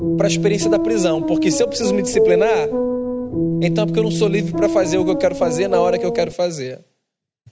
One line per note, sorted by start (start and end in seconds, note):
0.00 0.60 E3
0.60 1.20 E4
1.20 1.49 D#4
1.49 1.79 C#4
1.82 2.12 B3
2.13 2.71 A3
2.71 3.31 B3
3.32 4.52 E3
4.53 4.83 E4
4.84 5.11 D#4
5.11 5.40 C#4
5.40 5.69 B3
5.69 6.29 A#3